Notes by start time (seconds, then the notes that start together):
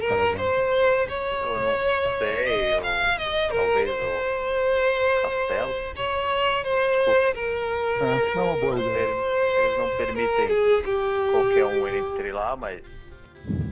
0.00 A#4
0.37 C5
1.08 C#5
2.45 D#5
2.83 F5
3.18 D#5
3.50 A#4
3.84 C5
5.96 C#5
6.64 C5
7.34 A#4
8.77 C5
10.14 A#4
10.49 G#4
10.85 G4